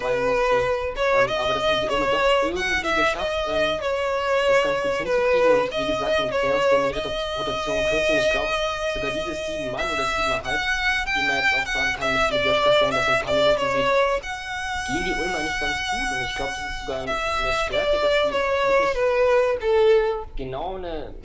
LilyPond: \new Staff \with { instrumentName = "violin" } { \time 4/4 \tempo 4 = 95 b'4. cis''8 dis''4 cis''4 | fis''8 e''8 dis''4 cis''2 | b'4 dis''4 cis''4 dis''4~ | dis''2.~ dis''8 e''8~ |
e''8 fis''4 g''4 fis''8 e''8 d''8~ | d''8 e''8 d''8 cis''4 fis''4.~ | fis''2. e''4 | d''4 cis''4 b'4 a'4 | }